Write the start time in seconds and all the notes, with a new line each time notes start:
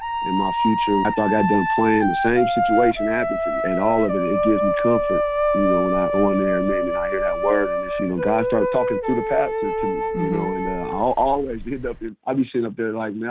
0.00 A#5
1.15 A5
2.00 G5
2.34 F5
2.94 E5
4.08 D5
8.16 B4
9.01 A4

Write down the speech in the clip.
in my future. After I got done playing, the same situation happened to me. And all of it, it gives me comfort you know, when I go in there, man, and I hear that word, and it's, you know, God started talking through the pastor to me, you mm-hmm. know, and uh, I'll always end up, in, I'll be sitting up there like, man,